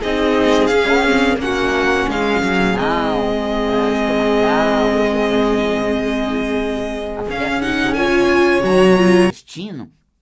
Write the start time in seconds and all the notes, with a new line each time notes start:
0.00 C4 D#4 G#4 D#5
0.66 C#4 F5
1.05 C4
1.37 A#3 C#4 F#4 F#5
2.07 G#3 G#4 F5
2.42 F#3
2.76 G#3 C4 D#5
7.28 C#4 F5
7.61 D#4 F#5
7.93 F4 C#5 G#5
8.62 F#3 F#4 A#5
8.96 F4